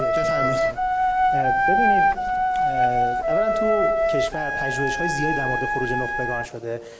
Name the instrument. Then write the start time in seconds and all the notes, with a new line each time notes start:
flute
0.00 E5
0.75 F#5
1.42 G5
2.15 F#5
3.22 E5
4.31 G#5